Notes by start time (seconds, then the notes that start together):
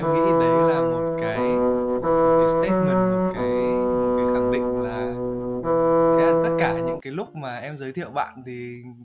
0.00 E3
1.33 B2
2.02 E3
2.66 F#3
3.34 B2
5.62 E3